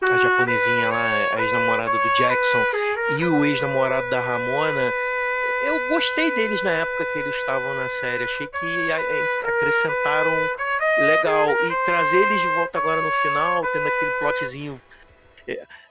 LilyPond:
\new Staff \with { instrumentName = "trumpet" } { \time 4/4 \tempo 4 = 132 fis'4 b'4 cis''4 b'4 | cis''4 b'4 gis'8 ais'8 b'4~ | b'1~ | b'1~ |
b'2~ b'8. cis''4 b'16~ | b'8. ais'4 b'4. cis''8 dis''16~ | dis''8. gis'8 ais'8 c''2~ c''16 | cis''2 b'2 | }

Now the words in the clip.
a japonesinha lá, a ex-namorada do Jackson e o ex-namorado da Ramona, eu gostei deles na época que eles estavam na série. Achei que acrescentaram legal e trazer eles de volta agora no final, tendo aquele plotzinho é,